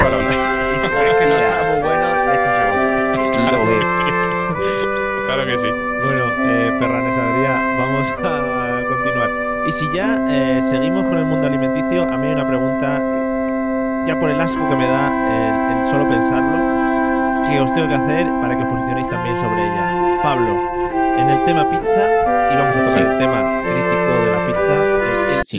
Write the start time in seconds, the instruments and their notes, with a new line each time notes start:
0.00 tuba C4, cello G4, trumpet C5, flute E5
0.90 tuba A3, cello A4, flute F5
1.81 tuba B3, cello G4, trumpet D5, flute G5
2.27 flute F5
2.73 tuba C4, flute E5
3.16 trumpet C5
3.60 tuba F3, cello A4
3.67 flute D5
4.53 tuba G3, cello G4, trumpet B4
5.45 tuba B3, trumpet D5
6.35 tuba C4, flute E5
6.80 trumpet C5
8.16 tuba B3, flute D5, trumpet D5
9.99 tuba C4, trumpet C5, flute E5
14.54 cello E4, flute G5
19.08 tuba F3, cello F4, flute A5
20.00 tuba F4
20.89 tuba E4, cello G4, flute G5
21.82 tuba A3, cello A4, flute F5
22.24 tuba B3, cello G4, trumpet D5
22.71 tuba C4, flute E5
23.21 trumpet C5
23.63 tuba F3, cello A4, flute D5
24.55 tuba G3, cello G4, trumpet B4
25.00 cello F4